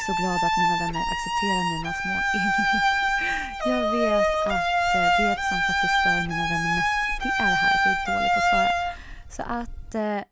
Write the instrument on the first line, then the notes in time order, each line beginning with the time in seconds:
violin
0.00 A5
0.93 A#5
1.84 G5
3.60 D#5
4.49 F5
5.36 G5
6.30 G#5
7.20 G5
8.06 F5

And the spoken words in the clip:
så glad att mina vänner accepterar mina små egenheter. Jag vet att eh, det som faktiskt stör mina vänner mest, det är det här att jag är dålig på att svara. Så att eh,